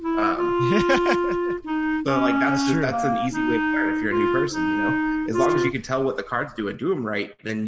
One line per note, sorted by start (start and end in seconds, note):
0.00 0.35 E4
0.35 1.59 F4
1.64 2.03 D#4
2.03 2.85 C#4
2.88 3.30 A#3
3.30 4.08 D#4
4.08 4.49 F4
4.50 5.30 D#4
5.30 5.71 F4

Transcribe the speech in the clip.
Um, so like that's That's just, true. that's an easy way to learn if you're a new person, you know. As long as you can tell what the cards do and do them right, then